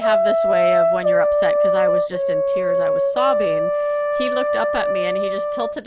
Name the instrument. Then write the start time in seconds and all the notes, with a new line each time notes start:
horn
0.00 E5
1.03 D5
2.11 C#5
3.15 D5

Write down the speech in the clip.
have this way of when you're upset, because I was just in tears, I was sobbing. He looked up at me and he just tilted